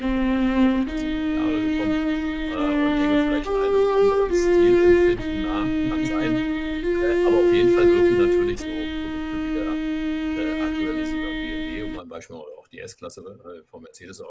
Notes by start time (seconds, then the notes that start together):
0.00 C4
0.86 D#4
2.57 D4
3.44 G4
4.29 F4
5.18 D#4
6.83 F4
8.59 D#4